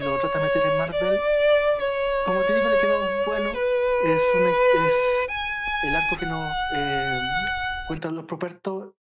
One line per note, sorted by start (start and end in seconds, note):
0.00 0.88 C#5
0.92 1.79 D5
1.79 3.54 C#5
3.54 5.27 B4
5.27 6.16 G#5
6.18 7.95 F#5